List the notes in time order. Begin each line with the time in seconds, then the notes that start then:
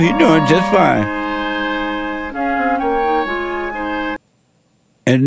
0.00 G3 A#3 C#5 A#5
0.92 G#3 D#4 C5 G#5
2.30 C#4 G#4 F5
2.57 C4
2.78 A#3 C#5 G5
3.03 D#4
3.25 G#3 F4 G#5
3.72 D#4 C5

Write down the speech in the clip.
he's doing just fine. And